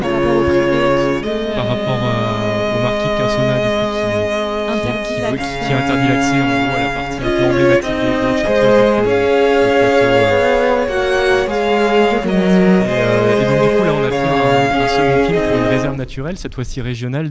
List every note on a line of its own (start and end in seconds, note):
0.00 1.22 C#3
0.00 1.25 F4
0.00 8.44 G#4
0.00 1.23 C#5
1.23 5.37 G#3
1.23 5.37 C4
1.23 5.36 D#5
5.36 7.18 C#3
5.36 7.21 C#4
5.36 7.20 F5
7.18 7.79 C#4
7.18 7.84 F4
7.18 7.51 D#5
7.51 7.81 C#5
7.81 8.42 C4
7.81 8.43 D#4
7.81 9.05 D#5
8.43 9.04 G#3
8.43 10.88 G#4
8.43 9.05 C5
9.04 10.27 C#4
9.04 12.87 C#5
9.04 10.87 F5
10.28 10.87 B3
10.87 11.46 A#3
10.87 11.47 F#4
10.87 11.48 F#5
11.46 12.22 G#3
11.46 12.24 G#4
11.46 12.25 F5
12.23 12.85 F#3
12.23 12.87 A#4
12.23 14.10 D#5
12.86 14.09 G#3
12.86 14.71 G#4
12.86 14.09 C5
14.09 14.70 C#3
14.09 14.71 C#5
14.09 15.32 F5
14.70 15.31 C#4
14.70 15.32 C#4
14.70 15.95 G#4
15.32 15.95 C4
15.32 15.93 D#4
15.32 15.94 D#5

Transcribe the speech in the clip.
Par rapport au privé qui veut. Par rapport au marquis de Quinsona du coup qui interdit qui, interdit l'accès en gros à la partie un peu emblématique des, Hautes-Chartreuses, du coup le, le plateau. Euh, le plateau de Marcieux. Le plateau de Marcieux. Et, euh, et, donc du coup là on a fait un, un, second film pour une réserve naturelle, cette fois-ci régionale